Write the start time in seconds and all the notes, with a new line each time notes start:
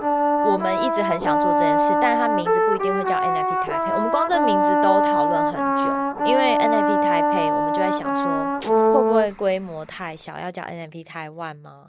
0.00 D4
0.59 E4
1.23 D4
2.45 A4
2.79 G4
3.05 F#4
3.69 E4
4.31 D4
5.53 C#4
6.18 D4
8.01 C#4
8.65 A3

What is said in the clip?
我们一直很想做这件事，但是它名字不一定会叫 NFT Taipei。我们光这名字都讨论很久，因为 NFT Taipei，我们就在想说，会不会规模太小，要叫 NFT Taiwan 吗？